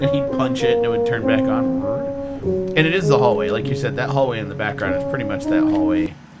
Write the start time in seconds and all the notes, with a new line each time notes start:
0.01 C#4
0.29 C4
0.60 A#3
1.22 C4
1.80 C#4
2.44 F#3
3.01 G#3
3.62 C#3
4.85 C#4
5.44 D#4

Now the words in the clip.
and he'd punch it, and it would turn back on. And it is the hallway, like you said. That hallway in the background is pretty much that hallway.